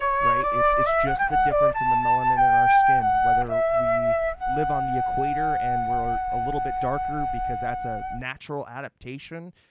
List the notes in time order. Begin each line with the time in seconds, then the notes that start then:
0.00 C#5
0.42 D5
0.85 E5
1.06 F#5
1.18 G5
1.29 F#5
1.50 D5
1.73 A5
2.37 G5
3.00 F#5
3.48 E5
4.33 F#5